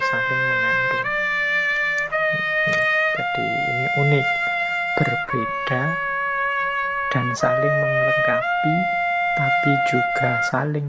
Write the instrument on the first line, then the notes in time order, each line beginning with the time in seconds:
trumpet
0.00 C5
1.03 D5
2.11 D#5
3.16 F5
5.28 C#5
7.40 D#5
8.41 F5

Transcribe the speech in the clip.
saling mengandung. Jadi ini unik, berbeda dan saling melengkapi, tapi juga saling